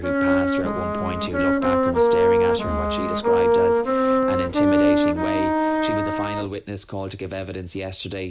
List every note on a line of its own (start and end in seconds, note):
0.02 0.64 C#4
0.64 1.28 G#3
1.32 1.60 C#4
1.60 1.93 C4
1.94 2.57 A#3
2.57 3.22 G#3
3.23 3.84 A#3
3.84 4.48 C4
4.53 5.15 D4
5.15 6.44 D#4